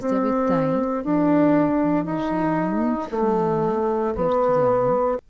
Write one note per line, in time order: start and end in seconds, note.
0.00 1.03 C4
1.03 2.05 D4
2.05 3.08 D#4
3.11 4.14 A3
4.15 5.18 B3